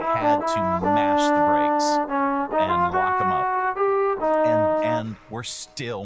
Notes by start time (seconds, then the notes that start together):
0.00 E4
0.21 D4
0.39 E4
0.83 D4
2.07 C#4
2.51 D#4
2.68 F4
2.92 F#4
3.75 G4
4.20 D#4